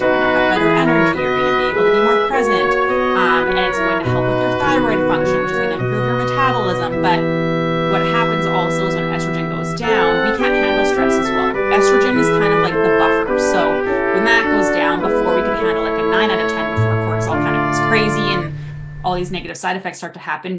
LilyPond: <<
  \new Staff \with { instrumentName = "oboe" } { \time 4/4 \tempo 4 = 104 b'4. cis''8 dis''4 e''4 | cis''4 dis''4 cis''4 b'4~ | b'4 cis''4 dis''2 | e''1~ |
e''4 fis''4 g''4 e''4 | d''4 e''8 d''8 c''4 b'4 | a'2 b'4 cis''4~ | cis''2 d''2 | }
  \new Staff \with { instrumentName = "trumpet" } { \time 4/4 fis'4 gis'8 ais'8 b'2 | cis''4. b'4 ais'8 fis'4~ | fis'1 | g'1~ |
g'4 a'4 g'4. a'8 | b'2 a'4 g'4~ | g'4 fis'4 e'2~ | e'2 f'2 | }
  \new Staff \with { instrumentName = "horn" } { \time 4/4 dis'4 e'4 fis'4 gis'4 | fis'2~ fis'8 e'8 dis'4 | b4. ais8 b2~ | b1~ |
b4 c'4 d'4 e'8 fis'8 | g'4 gis'4 e'4 d'4 | e'4 d'4 b4 a4~ | a1 | }
  \new Staff \with { instrumentName = "tuba" } { \time 4/4 b4 e4 b4 gis4 | ais4 b4 fis4 b,4 | dis4 fis4 b,2 | e1~ |
e4 a4 b4 c'4 | g4 e4 a4 b4 | cis'4 d'4 gis4 a4~ | a4 a,4 d2 | }
>>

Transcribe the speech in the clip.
You're going to have better energy. You're going to be able to be more present. Um, and it's going to help with your thyroid function, which is going to improve your metabolism. But what happens also is when estrogen goes down, we can't handle stress as well. Estrogen is kind of like the buffer. So when that goes down, before we could handle like a nine out of 10 before cortisol kind of goes crazy and all these negative side effects start to happen.